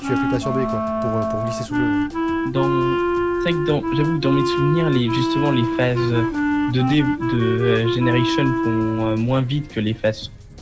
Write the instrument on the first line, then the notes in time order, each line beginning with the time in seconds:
clarinet
0.00 C#4
0.40 A3
1.68 D4
2.10 E4
2.52 F4
3.78 E4
4.20 F4
5.03 E4
5.93 F4
6.11 E4
6.31 D4
6.74 C4
6.96 D4
7.17 E4
7.37 F#4
7.58 G4
7.81 F4
7.98 E4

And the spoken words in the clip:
tu appuies pas sur B, quoi, pour, euh, pour glisser sous le. Dans... C'est que dans... j'avoue que dans mes souvenirs, les... justement, les phases 2D de euh, Generation vont euh, moins vite que les phases...